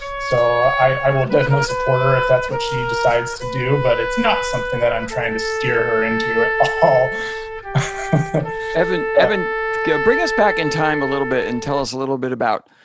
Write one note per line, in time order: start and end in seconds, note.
0.00 1.27 C#5
1.29 1.49 B4
1.49 1.67 A#4
1.67 2.52 B4
2.52 3.36 A#4
3.40 5.09 B4
5.10 7.63 A4
7.63 8.43 G4
8.43 11.81 A4